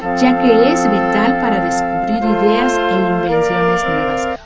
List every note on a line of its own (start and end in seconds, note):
0.00 2.20 F3
0.00 2.19 C4
0.00 2.18 A4
0.00 4.36 F5
2.20 3.27 A3
2.20 3.29 F4
2.20 3.29 C5
3.27 3.81 A#3
3.27 4.36 A#4
3.27 4.36 D5
3.82 4.36 C4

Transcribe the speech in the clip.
ya que es vital para descubrir ideas e invenciones nuevas.